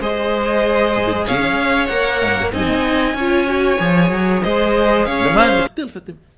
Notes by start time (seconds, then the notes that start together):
0.00 G#3 G#4 C5 D#5
1.25 C#4 C#5 F5
1.87 A#3 A#4 F#5
2.52 C4 D#4 D#5 G#5
3.14 C#4 F4 C#5
3.46 F#4
3.79 F3 G#4
4.10 F#3
4.42 G#3 C5 D#5
5.05 C#4 C#5 F5
5.36 C5